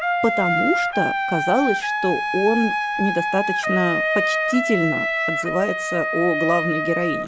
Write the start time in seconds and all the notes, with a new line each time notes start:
0.00 F5
0.92 G5
1.81 G#5
3.62 D#5
4.52 E5
5.44 D#5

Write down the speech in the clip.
потому что казалось, что он недостаточно почтительно отзывается о главной героине,